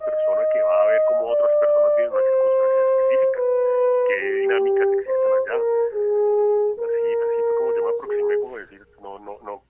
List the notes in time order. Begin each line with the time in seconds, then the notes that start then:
0.00 D#5
1.27 D5
2.11 C5
3.35 B4
4.20 G4
5.06 C5
5.49 A#4
5.91 G#4
6.78 A#4
8.06 G#4